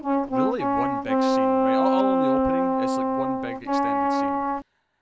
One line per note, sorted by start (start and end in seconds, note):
0.00 0.26 C#4
0.28 0.54 C4
0.55 1.03 C#4
1.03 3.60 C4
3.62 4.62 C#4